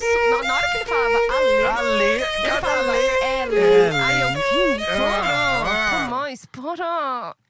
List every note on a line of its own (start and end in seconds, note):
0.00 0.42 A#4
0.42 0.85 F5
0.86 1.29 A#4
1.29 1.73 C5
1.76 2.18 C#5
2.18 2.62 D#5
2.62 3.49 C5
3.49 3.91 G#4
3.91 4.34 F5
4.35 4.78 C#5
4.78 5.21 D#5
5.22 5.64 F5
5.64 6.08 F#5